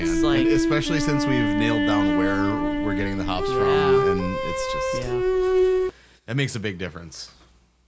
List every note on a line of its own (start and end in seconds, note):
0.00 0.84 E4
0.84 3.38 D4
3.38 4.18 G4
4.18 5.03 C5
5.06 5.89 F#4